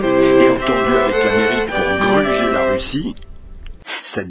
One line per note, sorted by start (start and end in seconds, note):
0.00 0.57 C3
0.00 0.58 E4
0.00 0.56 G4
0.00 0.57 C5
0.56 0.84 C4
0.56 1.12 G4
0.56 1.68 C5
0.56 1.11 E5
0.84 1.12 B3
1.11 1.67 A3
1.11 1.67 A4
1.11 1.66 F#5
1.67 1.97 B3
1.67 2.83 G4
1.67 2.53 D5
1.67 2.23 G5
1.98 2.25 G3
2.23 2.81 C4
2.23 2.78 E5
2.53 2.80 C5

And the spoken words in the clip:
et entendu avec l'Amérique pour gruger la Russie, cette